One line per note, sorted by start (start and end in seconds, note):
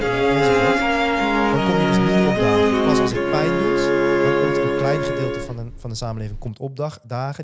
0.00 2.34 C#4
0.00 0.39 C#4
0.00 0.79 G#4
0.00 1.55 F5
0.39 0.78 C4
0.79 1.18 A#3
0.79 2.35 A#4
1.20 1.58 G#3
1.55 2.34 F#3
1.55 3.11 D#5
2.34 3.12 G#3
2.34 3.11 C4
2.34 2.72 G#4
2.72 3.11 F#4
3.11 5.47 C#3
3.11 5.44 G#3
3.11 5.46 F4
3.11 5.48 C#5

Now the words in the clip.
enzovoort. Dan kom je dus niet opdagen. Pas als het pijn doet, dan komt een klein gedeelte van de, van de samenleving komt opdagen.